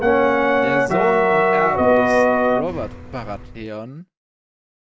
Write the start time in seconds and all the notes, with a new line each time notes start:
0.00 A#3 C#4 C#5 F#5
0.88 F#3 F#4 A#4 E5
1.74 B3 B4 D#5